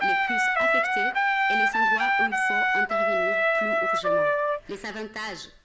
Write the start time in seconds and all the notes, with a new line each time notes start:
0.00 G5
0.28 F#5
0.56 E5
0.83 F#5
1.14 G5
1.73 A5
1.99 G5
2.31 F#5
2.89 E5
4.03 D5